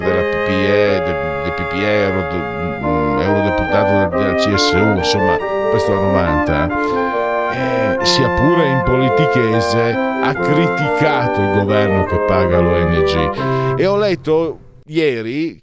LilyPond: <<
  \new Staff \with { instrumentName = "trumpet" } { \time 4/4 \tempo 4 = 139 dis''2 f''2~ | f''2.~ f''8 g''8~ | g''4. dis''4 f''4 g''8 | a''8 ais''2 a''8 g''8 f''8 |
g''2~ g''8 a''4.~ | a''8 f''4. g''2 | f''2 g''4 dis''4 | c''4 d''2 c''4 | }
  \new Staff \with { instrumentName = "horn" } { \time 4/4 c''2 cis''2~ | cis''2~ cis''8 ais'4. | c''8 d''4 c''8 dis''8 a'4 ais'8 | c''8 d''2. a'8~ |
a'8 d''4 c''2~ c''8~ | c''2 d''4 c''8 g'8 | a'4 ais'8 gis'8 g'2 | c''2 b'4 g'4 | }
  \new Staff \with { instrumentName = "trombone" } { \time 4/4 gis'1~ | gis'2~ gis'8 f'4 dis'8~ | dis'8 d'4 g'4 f'8 dis'8 d'8~ | d'8 g'2 f'8 e'8 f'8~ |
f'4. e'4 f'4.~ | f'2. e'4 | c'4 d'2 c'8 d'8 | dis'4 gis'4 g'8 f'8 e'4 | }
  \new Staff \with { instrumentName = "tuba" } { \time 4/4 gis2 cis'2~ | cis'2~ cis'8 d'4 dis'8~ | dis'8 b4 c'4 d'8 c'8 ais8 | a8 g8 a8 ais8 c'8 d'4. |
c'8 ais4 c'4 f4.~ | f8 g8 a4 ais4 c'4 | f4 ais4 b4 c'8 ais8 | gis8 g8 f4 g4 c4 | }
>>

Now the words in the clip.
della PPE, del, del PPE, Euro, mm, eurodeputato del, del, CSU, insomma, pezzo da 90, eh, sia pure in politichese, ha criticato il governo che paga l'ONG. E ho letto ieri